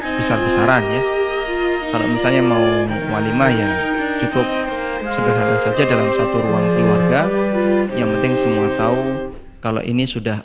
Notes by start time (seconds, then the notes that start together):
0.00 C4 D#4 D#5 G#5
0.38 F4
0.71 A#3 G4 A#5
1.47 F4
1.81 D#4
2.15 F4 D5
2.52 G#5
2.88 D#3 D#4 A#4 G5
3.57 D#4
3.98 D4
4.32 C4 D#5
4.65 A#3 C5
5.00 G#3 G#4 F5
5.36 A#3
5.73 C4 G4 D#5
6.14 D5
6.43 F3 G#4
7.16 G3 G4 B4
7.53 F4
7.88 C3 D#4 G4 C5